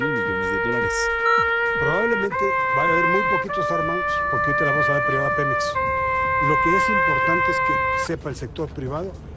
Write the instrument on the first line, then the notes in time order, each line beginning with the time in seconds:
trumpet
0.00 A#4
2.31 C5
3.48 D5
5.74 C5